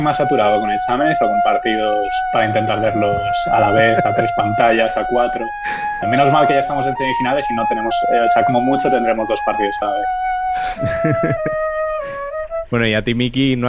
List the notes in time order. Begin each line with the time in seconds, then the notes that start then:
0.00 F#5
0.96 F5
1.59 F#5
2.85 F5
4.75 F#5
5.38 G#5
6.01 F5
6.62 F#5
6.94 A#5
7.26 G#5
7.89 F5
8.51 F#5
9.16 G#5
9.80 F#5
10.76 E5
11.36 D#5
11.99 C#5
12.30 D#5
12.49 E5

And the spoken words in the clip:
más saturado con exámenes o con partidos para intentar verlos a la vez, a tres pantallas, a cuatro. Menos mal que ya estamos en semifinales y no tenemos, eh, o sea, como mucho tendremos dos partidos a la vez. Bueno, y a ti, Miki, no